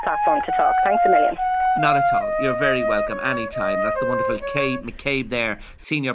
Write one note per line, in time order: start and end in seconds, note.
0.00 0.44 G#5
0.46 0.88 F#5
0.88 1.32 F5
1.35 1.78 F#5
1.78 2.20 F5
2.20 3.08 D#5
3.08 3.51 C#5
3.52 3.95 D#5
3.95 4.39 C5
4.40 4.84 C#5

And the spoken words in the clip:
platform to talk. Thanks a million. Not at all. You're very welcome anytime. That's the wonderful Kay McCabe there, senior